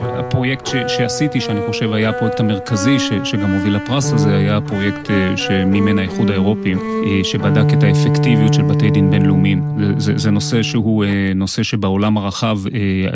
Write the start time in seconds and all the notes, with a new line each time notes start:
0.00 B2
0.69 B3
1.36 A#3
2.04 B3
2.67 C#4
3.35 D4
4.02 D3
4.72 D4
5.06 C#4
5.38 B3
5.74 A3
6.08 G3
6.75 A3
7.40 D3